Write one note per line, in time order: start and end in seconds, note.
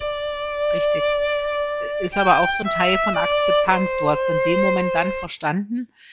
0.00 2.10 D5
2.11 2.64 G5
2.64 3.14 E5
3.14 3.67 D5
3.69 5.27 C5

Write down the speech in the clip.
Richtig ist aber auch so ein Teil von Akzeptanz. Du hast in dem Moment dann verstanden,